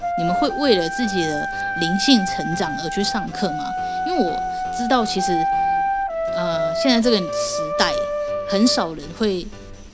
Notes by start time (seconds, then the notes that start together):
0.00 F5
0.47 G5
3.29 F#5
5.15 G5
6.08 E5
7.03 D5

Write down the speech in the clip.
你们会为了自己的灵性成长而去上课吗？因为我知道，其实呃，现在这个时代很少人会